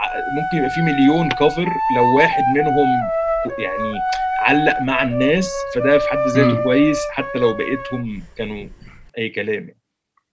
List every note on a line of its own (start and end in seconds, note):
0.00 1.62 F#5
1.63 2.31 A5
2.31 2.54 G5
2.56 3.01 F#5
3.01 3.47 E5
3.48 3.93 C#5
3.93 4.85 F#5
4.86 5.09 E5
5.10 5.33 D5
5.33 5.78 C#5
5.78 7.15 D5
7.15 8.07 C#5